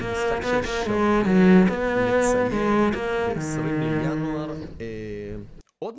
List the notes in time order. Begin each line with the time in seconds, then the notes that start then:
0.00 A#3
0.43 B3
0.64 A#3
0.85 G#3
1.25 F#3
1.68 B3
2.51 G#3
2.94 A#3
3.35 D#3